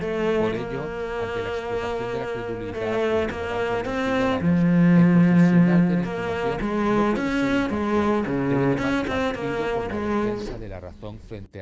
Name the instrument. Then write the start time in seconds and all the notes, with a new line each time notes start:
cello
0.00 A3
0.55 A#3
2.73 A3
3.30 A#3
3.85 C4
4.40 F3
6.04 A#3
6.61 G#3
7.16 C#4
7.69 G#3
8.26 C#3
8.77 C#4
9.07 C4
9.34 A#3
9.91 G#3